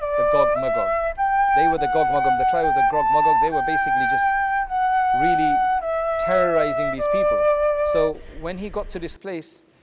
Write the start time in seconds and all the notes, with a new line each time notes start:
0.00 D5
0.55 E5
1.17 G5
1.75 F#5
2.62 G5
2.91 A5
3.51 G5
4.67 F#5
5.80 E5
6.97 D5